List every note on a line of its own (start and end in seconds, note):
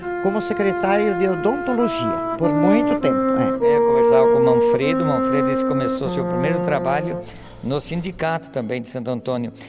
0.00 1.78 F4
1.78 2.38 E4
2.41 2.99 D4
2.99 3.59 C4
3.59 4.79 A#3
4.79 5.99 C4
6.03 7.23 F3